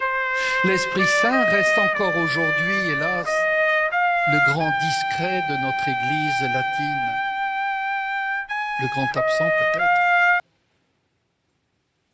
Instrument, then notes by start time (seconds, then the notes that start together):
trumpet
0.00 C5
0.98 D5
1.31 D#5
1.94 D5
3.25 D#5
3.91 F5
4.59 G5
8.48 G#5
9.15 D#5
9.78 F5